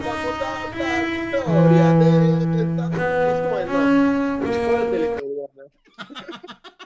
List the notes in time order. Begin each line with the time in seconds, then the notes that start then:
0.00 D#4
0.72 E4
1.46 E3
2.97 B3
3.67 C#4
4.45 A#3